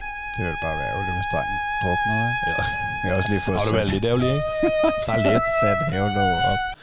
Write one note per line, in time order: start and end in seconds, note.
0.00 4.19 G#5
4.19 5.04 D#5
5.07 5.91 E5
5.91 6.74 F#5